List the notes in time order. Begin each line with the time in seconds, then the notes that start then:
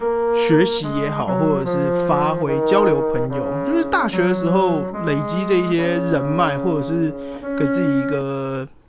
0.00 A#3
0.83 G#3
1.26 F#3
1.63 F3
2.45 D#3
3.28 C#3
4.11 F#3
4.92 G#3
5.75 C#3
7.40 C#4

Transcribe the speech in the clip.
学习也好，或者是发挥交流朋友，就是大学的时候累积这一些人脉，或者是给自己一个